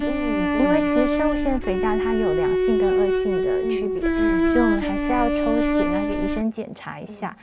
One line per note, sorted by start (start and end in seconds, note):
0.00 1.60 D4
1.62 4.01 F#4
4.01 4.80 E4
4.80 6.40 D4